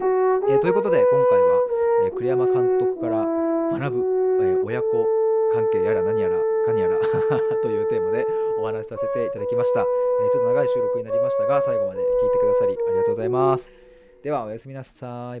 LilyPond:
\new Staff \with { instrumentName = "horn" } { \time 4/4 \tempo 4 = 141 fis'4 gis'8 ais'8 b'2 | ais'4 fis'2 e'4~ | e'4 fis'2 a'4~ | a'1~ |
a'1~ | a'4 cis''4 b'2~ | b'2 cis''2 | b'2 ais'4 fis'4 | }